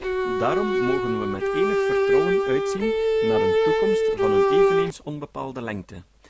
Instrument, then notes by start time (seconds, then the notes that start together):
violin
0.03 F#4
1.39 G4
2.80 A4
4.17 G4